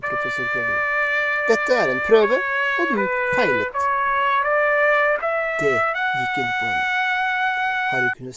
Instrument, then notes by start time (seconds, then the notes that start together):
trumpet
0.02 D5
2.21 C#5
2.96 B4
3.73 C#5
4.43 D5
5.21 E5
5.94 F#5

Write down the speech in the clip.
professor Krengle. Dette er en prøve, og du feilet. Det gikk inn på henne. Harry kunne